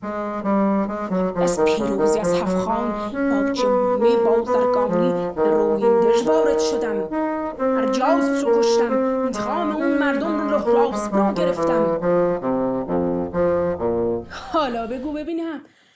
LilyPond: \new Staff \with { instrumentName = "bassoon" } { \time 4/4 \tempo 4 = 135 gis4 g4 gis8 fis8 f8 dis8 | cis8 dis8 f8 fis8 gis4 cis'4 | b4 ais4 b4 f4 | dis4 ais4 dis2 |
dis'4 c'4 cis'4 ais4 | c'4 gis4 cis'4 gis4 | ais8 gis8 g8 f8 e4 f4 | c4 f,4 f4 ais,4 | }